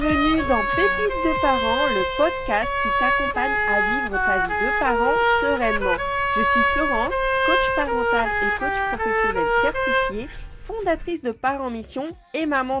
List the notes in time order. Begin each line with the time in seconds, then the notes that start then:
0.00 D#5
0.37 C#5
1.08 C5
2.61 C#5
3.34 G#4
4.12 F#4
4.48 G#4
4.85 A#4
5.60 C#5
5.80 B4
5.97 C#5
7.10 C5
7.86 A#4
8.23 G#4
8.59 G4
8.98 A4
9.34 A#4
9.74 C5